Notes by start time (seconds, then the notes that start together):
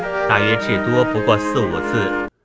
0.00 A#3 G4 A#4 D5
0.31 G#3 F4
0.57 G3 D#4 D#5
0.85 D#3
1.14 G#3 G#4 C5
1.59 G4
1.69 D4 F4 A#4